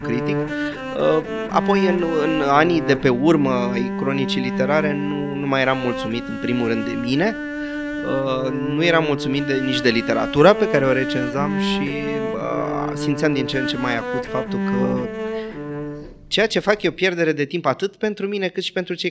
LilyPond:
\new Staff \with { instrumentName = "cello" } { \time 4/4 \tempo 4 = 120 d4 d'8 c'8 b8 a8 g4 | c'4 c4 g2~ | g2.~ g16 c'8.~ | c'16 cis'2 d'4.~ d'16~ |
d'8 d2~ d16 d'4 cis'16~ | cis'8. a4 d'4 g4 a16~ | a8. d2~ d16 d'8 cis'8 | b8 a8 g4 a4 d4 | }